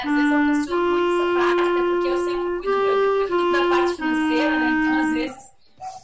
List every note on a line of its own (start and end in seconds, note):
0.03 0.67 D4
0.67 2.63 F4
2.63 3.28 G4
3.28 3.94 F4
3.98 5.28 D#4